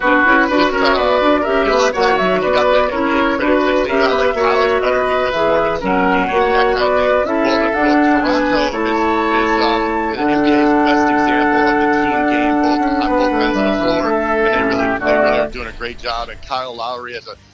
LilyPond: <<
  \new Staff \with { instrumentName = "flute" } { \time 4/4 \tempo 4 = 124 b'4. cis''8 d''4 e''4 | fis''8 e''8 d''4 cis''4 b'4 | e''2 dis''4 e''4 | fis''2 d''4 e''4 |
fis''4 gis''4 a''2~ | a''4 fis''2.~ | fis''1 | e''2. d''4 | }
  \new Staff \with { instrumentName = "oboe" } { \time 4/4 fis'4 b'8 ais'8 b'4 ais'8 b'8 | cis''4 b'4 ais'4 b'4 | ais'8 b'8 cis''4 b'2 | ais'4 cis''4 b'4 a'4~ |
a'4 b'4 cis''2~ | cis''4 a'2.~ | a'2. b'4~ | b'4 a'4. g'8 fis'4 | }
  \new Staff \with { instrumentName = "clarinet" } { \time 4/4 d'8 e'8 fis'2 g'4 | fis'2 e'4 fis'4 | g'4 fis'2 gis'4 | cis'4 fis'2 e'4 |
d'2 e'2~ | e'4 d'2.~ | d'1~ | d'2 cis'4 a4 | }
  \new Staff \with { instrumentName = "bassoon" } { \time 4/4 b8 cis'8 d'8 cis'8 b8 d'8 cis'8 b8 | ais8 fis8 b4 cis'4 d'4 | cis'8 b8 ais4 b4 e4 | fis4 ais4 b4 cis'4 |
d'4 b4 a2~ | a4 d2.~ | d4 d'4. cis'8 b8 a8 | g8 e8 a4 a,4 d4 | }
>>